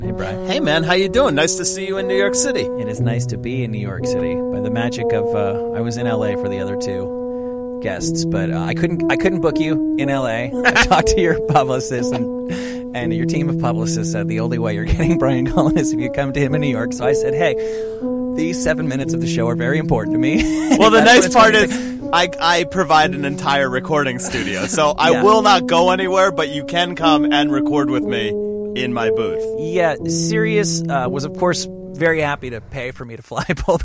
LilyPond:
\new Staff \with { instrumentName = "tuba" } { \time 4/4 \tempo 4 = 60 fis2 b4 b,4 | b4 ais4 b2 | e4 e'8 dis'8 cis'8 b8 a4 | b4 e2 e'8 dis'8 |
cis'8 b8 a4 b4 e4 | dis'4 b4 cis'4 fis4~ | fis4 b4 cis'4 d'4 | gis4 a4 e4 fis4 | }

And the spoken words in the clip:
Hey, Brian. Hey man, how you doing? Nice to see you in New York City. It is nice to be in New York City. By the magic of, uh, I was in LA for the other two. Guests, but uh, I couldn't I couldn't book you in L.A. I talked to your publicist and and your team of publicists said the only way you're getting Brian Cullen is if you come to him in New York. So I said, hey. These seven minutes of the show are very important to me. Well, the nice part is I I provide an entire recording studio, so I Yeah. will not go anywhere. But you can come and record with me in my booth. Yeah, Sirius uh, was of course very happy to pay for me to fly both